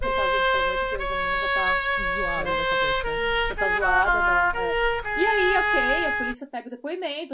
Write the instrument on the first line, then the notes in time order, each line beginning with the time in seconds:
oboe
0.01 C5
0.99 C#5
2.44 C5
3.04 A#4
3.57 G#4
3.80 F#4
4.05 F4
4.53 A#4
5.04 G#4